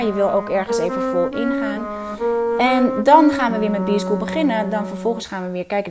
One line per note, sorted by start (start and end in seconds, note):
0.00 0.64 G#3
0.66 0.88 A#3
0.88 1.31 C4
1.31 1.74 C#4
1.74 2.18 G#3
2.18 2.62 A#3
2.64 3.04 C4
3.04 3.48 C#4
3.48 5.23 F#3